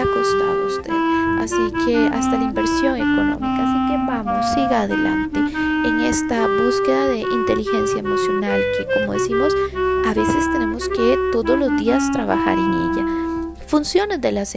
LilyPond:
\new Staff \with { instrumentName = "clarinet" } { \time 4/4 \tempo 4 = 142 g'2 e'4. f'8 | e'8 d'8 c'4 e'4 d'4 | c'2 ais4. dis'8~ | dis'8 d'8 dis'2 g'4~ |
g'4 fis'4 g'4 fis'4 | b'4 c''8 fis'8 g'4 fis'4 | e'4. fis'16 g'16 fis'4 e'8 d'8 | cis'4 e'2. | }